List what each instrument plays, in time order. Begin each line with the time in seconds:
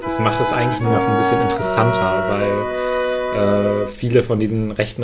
0.00 bassoon E4, clarinet E4, oboe B4, flute G#5
0.42 clarinet D#4
0.79 bassoon A#3, clarinet C#4, oboe C#5, flute F#5
1.56 bassoon F#3, clarinet F#4, oboe A#4, flute E5
2.37 bassoon B3, oboe B4, flute D#5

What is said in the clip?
Das macht es eigentlich nur ja. noch ein bisschen interessanter, weil äh, viele von diesen rechten